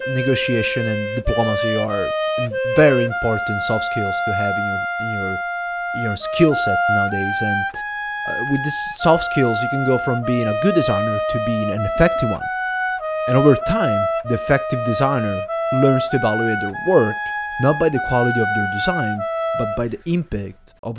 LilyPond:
\new Staff \with { instrumentName = "clarinet" } { \time 4/4 \tempo 4 = 97 c''2 d''4 dis''4 | c''4 f''2.~ | f''2 dis''8 f''4 g''8~ | g''8 gis''2 f''4.~ |
f''8 dis''2~ dis''8 e''4 | fis''4 dis''4 e''4 dis''4~ | dis''4 e''4 fis''4 gis''4~ | gis''4 fis''2 e''4 | }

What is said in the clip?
negotiation, and diplomacy are very important soft skills to have in your in your your skill set nowadays. And uh, with these soft skills, you can go from being a good designer to being an effective one. And over time, the effective designer learns to evaluate their work not by the quality of their design, but by the impact of